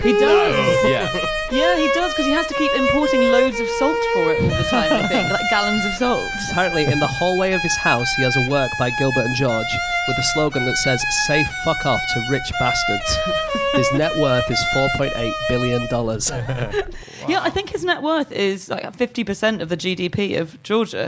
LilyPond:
\new Staff \with { instrumentName = "violin" } { \time 4/4 \tempo 4 = 120 gis'4 c''4 dis''4 c''8 cis''8 | dis''4 cis''4 c''4 ais'4~ | ais'4 dis''4 f''2 | g''2. gis''4 |
g''4 gis''2 f''4~ | f''4 fis''4 gis''4 fis''4~ | fis''4 f''4 dis''4 cis''4 | dis''4 f''4 dis''2 | }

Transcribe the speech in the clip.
He does. yeah, Yeah, he does because he has to keep importing loads of salt for it all the time. I think like gallons of salt. Apparently, in the hallway of his house, he has a work by Gilbert and George with a slogan that says "Say fuck off to rich bastards." his net worth is four point eight billion dollars. Yeah, I think his net worth is like fifty percent of the GDP of Georgia,